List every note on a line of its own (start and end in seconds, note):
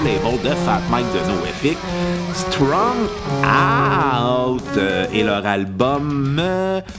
0.02 0.46 D#3
0.46 0.93 F3
0.93 1.86 F#3
1.86 2.32 F3
2.33 2.79 F#3
2.82 3.25 G#3
3.25 4.65 C#3
4.66 4.86 C#4
4.86 5.09 B3
5.11 5.34 A#3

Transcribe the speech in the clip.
label de Fat Mike de NoFX. Strong Out euh, et leur album euh,